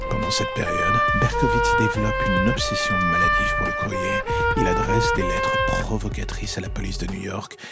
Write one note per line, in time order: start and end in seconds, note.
0.00 0.65 C5
0.65 1.30 D5
1.31 1.95 A#4
1.95 2.58 C5
2.58 3.88 D5
3.90 4.23 C5
4.25 4.55 A#4
4.55 4.87 A4
4.87 5.18 A#4
5.18 5.84 C5